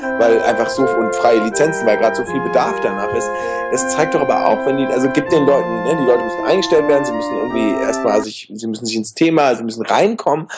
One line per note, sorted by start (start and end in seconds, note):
0.00 0.37 C4
0.00 0.75 E4
0.00 1.51 C5
0.00 0.76 G5
0.37 0.74 A#3
0.75 1.50 A3
0.75 1.50 F4
0.75 1.51 F5
1.50 2.25 G3
1.50 2.25 E4
1.50 2.27 A#4
1.50 2.25 G5
2.25 2.62 F3
2.25 4.51 F4
2.25 2.61 G#4
2.25 3.75 G#5
2.61 2.98 G3
2.61 2.99 A#4
2.98 3.35 G#3
2.98 6.75 C5
3.40 3.77 A#3
3.75 5.27 C4
3.75 5.25 G5
4.51 5.26 E4
5.25 6.01 F3
5.25 7.49 F4
5.25 7.12 A5
6.01 6.36 F4
6.36 6.74 E4
6.75 7.50 D4
6.75 7.50 D5
7.12 7.87 A#5
7.49 8.24 C4
7.49 8.24 G4
7.49 8.24 E5
7.88 8.05 A5
8.05 8.24 A#5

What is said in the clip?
weil einfach so und freie Lizenzen, weil gerade so viel Bedarf danach ist. Das zeigt doch aber auch, wenn die, also gibt den Leuten, ne, die Leute müssen eingestellt werden, sie müssen irgendwie erstmal sich, sie müssen sich ins Thema, sie müssen reinkommen,